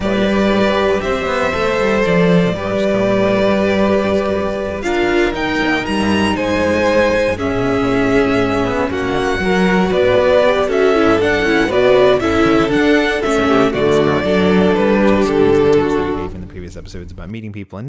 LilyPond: <<
  \new Staff \with { instrumentName = "violin" } { \time 4/4 \tempo 4 = 118 d''2 e''2 | d''1~ | d''4. f''4 g''4 ais''8~ | ais''8 gis''2 e''4.~ |
e''4. fis''2 d''8~ | d''4 e''4 fis''4 d''4 | e''4 fis''4 e''4 d''4~ | d''4 b'4 a'2 | }
  \new Staff \with { instrumentName = "violin" } { \time 4/4 b'2 c''2~ | c''4 b'2.~ | b'4. ais'2~ ais'8~ | ais'8 c''2 gis'4.~ |
gis'4. fis'4 ais'4 b'8~ | b'4 a'2 b'4 | a'2~ a'8 g'8 fis'4 | a'4. g'4. fis'4 | }
  \new Staff \with { instrumentName = "viola" } { \time 4/4 g'2. a'4~ | a'4 g'2.~ | g'4. f'4 dis'4.~ | dis'2~ dis'8 cis'4.~ |
cis'2~ cis'8 fis'4.~ | fis'8 g'8 fis'8 e'8 d'8 e'8 fis'4 | e'4 d'4 cis'4 a4 | d'1 | }
  \new Staff \with { instrumentName = "cello" } { \time 4/4 g2 c'8 b8 a8 g8 | f4 g2.~ | g4. d'4 dis'4 g8~ | g8 gis2 cis'4.~ |
cis'4 b8 ais4 fis4 b8~ | b4 cis'4 d'8 cis'8 b4 | cis'4 d'4 a4 d4 | fis4 g4 d2 | }
>>